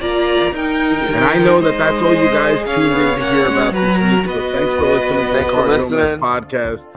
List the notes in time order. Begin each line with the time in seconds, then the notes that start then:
0.00 A#3 F4 D5 A#5
0.52 D#4 A#4 G5
1.08 D#3
1.58 G#3 C5 D#5
2.13 G#4
2.65 C#4 C#5 F5
2.91 B3
3.17 A#3 C#4 F#5
3.47 G#3
3.71 F#3 F#4 B4 A#5
3.98 A#4
4.25 B3 B4 D#5